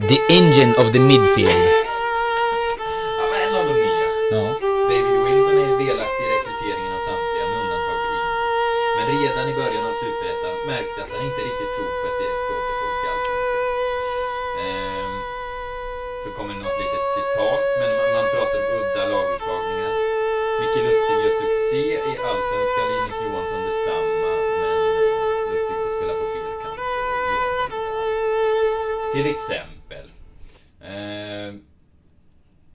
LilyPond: \new Staff \with { instrumentName = "violin" } { \time 4/4 \tempo 4 = 65 a'4 g'8 a'8 ais'4 a'4~ | a'4 g'4. c''8 ais'4~ | ais'1 | b'1~ |
b'2 cis''2~ | cis''4 a'2. | b'4 a'2.~ | a'4 b'4 a'2 | }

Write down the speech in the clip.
the engine of the midfield. Ja, en av de nya. ja. David Wilson är delaktig i rekryteringen av samtliga med undantag för Ingel. Men redan i början av Superettan märks det att han inte riktigt tror på ett direkt återtåg till Allsvenskan. Ehm, så kommer det något litet citat, men man, man pratar om udda laguttagningar. Micke Lustig gör succé i Allsvenskan, Linus Johansson detsamma, men eh, Lustig får spela på fel kant och Johansson inte alls. Till exempel. Eh,